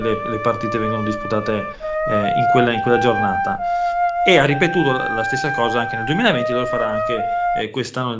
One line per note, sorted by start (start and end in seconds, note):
0.00 1.76 D5
1.80 2.22 D#5
2.22 2.67 F5
2.71 3.57 G5
3.57 4.47 F5
4.49 6.27 G5
6.27 7.16 D#5
7.16 7.61 F5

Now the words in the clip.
le, le partite vengono disputate eh, in quella, in quella giornata e ha ripetuto la stessa cosa anche nel 2020, lo farà anche eh, quest'anno nel